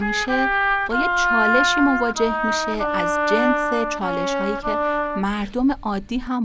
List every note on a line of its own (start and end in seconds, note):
0.00 0.28 G#4
0.28 0.89 G4
0.90 2.14 F4
2.14 2.76 D#4
2.78 4.01 D4
4.01 4.62 C#4
4.62 5.24 D4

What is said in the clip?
میشه با یه چالشی مواجه میشه از جنس چالش هایی که مردم عادی هم